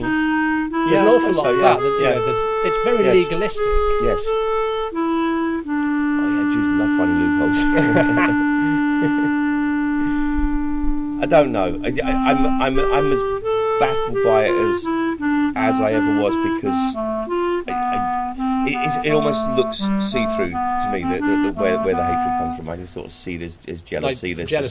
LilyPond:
\new Staff \with { instrumentName = "clarinet" } { \time 4/4 \tempo 4 = 85 dis'4 e'4 fis'8 gis'8 a'4~ | a'4 gis'4 a'4 e'4 | d'1~ | d'1~ |
d'4 c'4 g'4 a'4 | g'8 f'8 e'8 d'8 c'8 d'8 e'8 c'8 | a8 f'8 b4 c'8 b8 a4 | g8 a8 b8. c'16 d'8 a8 b4 | }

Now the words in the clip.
There's Yeah, an awful lot so, of yeah, that. There's, yeah. you know, it's very Yes. legalistic. Yes. Oh yeah, Jews love finding loopholes. I don't know. I, I, I'm I'm I'm as baffled by it as as I ever was because I. I it, it, it almost looks see through to me that, that, that where where the hatred comes from. I can sort of see this there's jealousy, this jealousy.